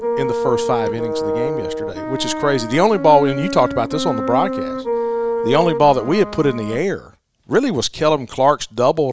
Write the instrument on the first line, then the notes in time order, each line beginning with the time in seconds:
bassoon
0.00 A#3
0.95 D#3
1.94 D#4
2.92 C#4
3.88 C4
4.84 A#3
5.82 G#3